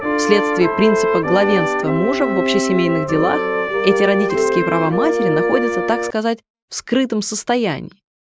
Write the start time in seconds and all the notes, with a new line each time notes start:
0.00 D4 F4 A4 D5
0.60 A3 E4 C5
1.23 B3 D4 G4 D5
1.84 C4 E5
3.08 F#3 A4 D5
3.69 G3 A#3 G4
4.29 A3 C4 C5
4.62 F4
4.90 A#3 D5